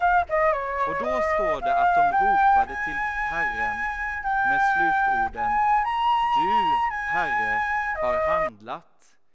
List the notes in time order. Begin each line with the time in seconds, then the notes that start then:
0.00 F5
0.29 D#5
0.53 C#5
1.03 D#5
1.61 F5
2.11 G5
2.66 G#5
4.23 G5
5.36 G#5
5.84 A#5
6.90 G#5
7.95 D#5